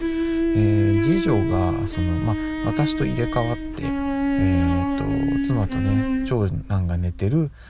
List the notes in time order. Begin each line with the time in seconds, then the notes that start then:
0.00 E4
1.91 D#4
3.79 C#4
5.68 C4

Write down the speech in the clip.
えー、次女がその、まあ、私と入れ替わってえー、っと妻とね長男が寝てる